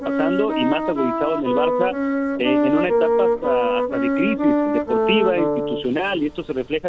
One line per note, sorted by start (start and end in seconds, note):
0.00 0.47 C#4
0.47 0.95 D#4
0.95 1.43 E4
1.43 1.90 B3
1.90 2.38 C#4
2.43 2.88 D4
2.88 3.36 A#3
3.41 3.88 B3
3.88 4.37 C#4
4.37 4.85 D4
4.86 5.33 A3
5.33 5.81 D3